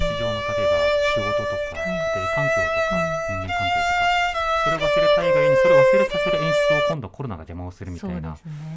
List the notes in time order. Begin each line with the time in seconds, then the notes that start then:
0.00 D5
1.75 E5
3.47 F5
4.34 E5
4.80 D5
5.21 C5
6.10 D5